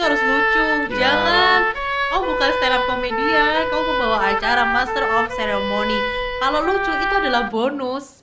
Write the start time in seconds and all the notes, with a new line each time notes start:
0.02 A4
0.89 B4
1.31 A4
1.74 C#5
2.22 B4
3.09 A4
3.53 B4
4.19 A4
4.41 G4
4.86 A4
5.29 B4
6.62 G4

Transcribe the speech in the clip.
harus lucu. Iya. Jangan. Kamu bukan stand up komedian, kamu pembawa acara Master of Ceremony. Kalau lucu itu adalah bonus.